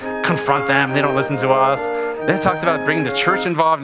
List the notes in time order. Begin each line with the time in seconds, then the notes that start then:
0.00 C4 D#4 G#4 G#5
0.44 C#4 F5
0.86 C4 D#4 G4 G5
1.10 A#3
1.31 G#3 C5 F5
1.73 A#3 D4 A#4
2.16 D#3 D#4 G5
2.63 C4 G#4 G#5
3.04 C#4 F5
3.25 C4 D#4